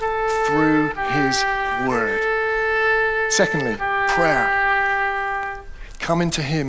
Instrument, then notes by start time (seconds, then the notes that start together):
oboe
0.00 A4
0.95 G4
1.90 A4
3.78 G4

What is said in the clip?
through his word. Secondly, prayer. Coming to him